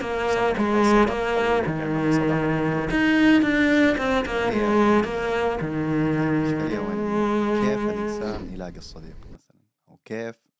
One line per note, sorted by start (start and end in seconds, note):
0.00 0.55 A#3
0.57 1.08 G#3
1.08 1.62 A#3
1.66 2.89 D#3
2.90 3.42 D#4
3.42 3.96 D4
3.97 4.24 C4
4.25 4.52 A#3
4.52 5.04 G#3
5.04 5.58 A#3
5.61 6.70 D#3
6.70 8.33 G#3